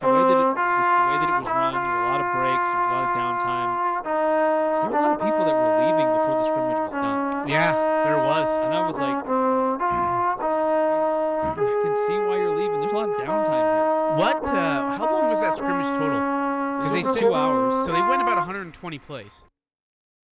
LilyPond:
\new Staff \with { instrumentName = "trombone" } { \time 4/4 \tempo 4 = 104 c'4 f'4. e'8 f'4~ | f'2. dis'4~ | dis'8 d'8 dis'2. | cis'4 dis'2~ dis'8 cis'8 |
c'4 f'4 dis'2 | gis'2. dis'4~ | dis'4 cis'4 dis'4 cis'4~ | cis'4. c'16 ais16 c'4 f'4 | }